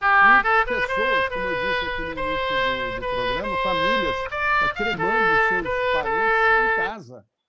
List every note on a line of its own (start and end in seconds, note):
0.01 0.43 G4
0.43 0.65 A4
0.67 0.88 B4
0.88 1.30 C5
1.30 2.16 B4
2.16 3.01 C5
3.01 3.43 B4
3.43 4.29 C5
4.30 4.74 D5
4.75 4.96 F5
4.98 5.63 A4
5.64 6.03 B4
6.03 6.90 A4